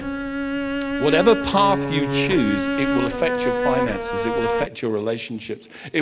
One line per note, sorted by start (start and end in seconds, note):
0.00 1.52 C#4
1.52 2.30 C#3
2.35 3.10 C#4
3.10 3.88 B3
3.89 4.66 A#3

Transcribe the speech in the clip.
Whatever path you choose, it will affect your finances, it will affect your relationships, it